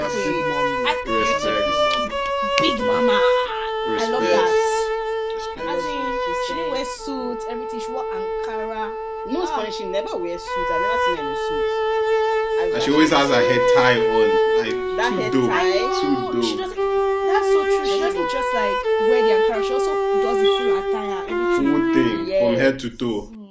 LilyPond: \new Staff \with { instrumentName = "violin" } { \time 4/4 \tempo 4 = 86 b'4. cis''8 d''4 cis''4 | b'4 a'2. | b'2 a'2~ | a'2. b'4 |
a'2~ a'8 b'16 cis''16 b'4 | a'4 fis'2. | g'2 b'4 a'4 | g'2~ g'8 f'8 e'4 | }